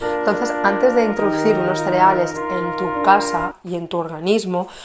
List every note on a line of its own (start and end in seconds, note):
0.00 1.16 A#3
0.00 1.16 D4
0.00 1.18 F4
0.00 3.51 A#4
1.16 2.33 D#3
1.16 2.34 D#4
1.16 1.75 G4
1.75 2.33 F4
2.33 2.92 D#4
2.33 3.51 F4
2.33 3.50 A#4
2.93 3.51 D4